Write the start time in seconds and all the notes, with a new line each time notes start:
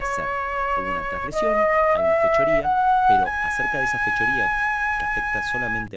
0.00 C#5
1.32 D#5
1.96 E5
2.61 F#5
3.25 G#5